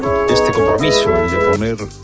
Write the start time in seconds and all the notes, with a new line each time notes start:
0.00 C#4 E4 G#4 C#5
0.27 B3 D#4
0.53 A3 C#4 C#5
0.65 D#4
0.78 G#3 E4 B4 D#5
1.04 F#3 A4 E5
1.33 G#3 B4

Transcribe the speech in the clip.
este compromiso, el de poner